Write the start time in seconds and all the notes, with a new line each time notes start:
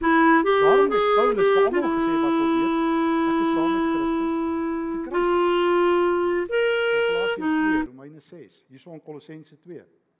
0.01 E4
0.43 G4
0.88 G#4
1.35 G4
1.70 F4
1.81 E4
5.10 F4
6.49 A#4
7.38 D#4